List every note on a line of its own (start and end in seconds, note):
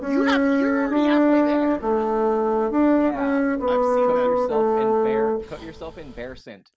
0.00 0.89 C#4
0.89 1.79 D4
1.81 2.70 A3
2.70 3.13 D4
3.13 3.58 C#4
3.59 4.49 B3
4.49 5.38 A3